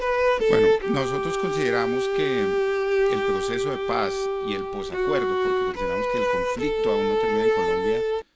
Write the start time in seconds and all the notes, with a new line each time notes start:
0.00 B4
0.39 A4
0.81 G4
4.92 F#4
5.75 B4
6.58 A4